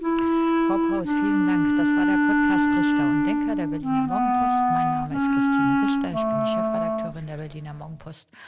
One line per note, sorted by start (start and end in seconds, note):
0.00 1.02 E4
1.04 3.81 D4
3.81 4.05 C4
4.05 5.07 B3
5.09 6.10 C#4
6.10 7.12 A3